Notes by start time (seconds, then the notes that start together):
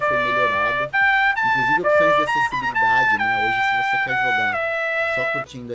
0.00 D5
0.92 G5
1.35 A5
1.83 D5
2.26 A#5
2.51 B5
2.62 A#5
2.74 A5
3.18 G5
4.08 F#5
4.53 E5